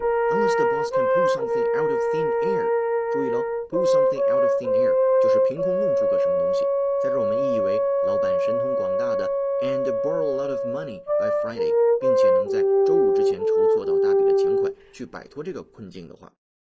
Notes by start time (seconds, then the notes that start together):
0.00 A#4
0.91 C5
1.38 A#4
3.72 C5
4.15 C#5
4.63 C5
5.55 C#5
11.06 D5
11.55 A#4
12.00 C5
12.45 G4
13.38 A4
13.83 G4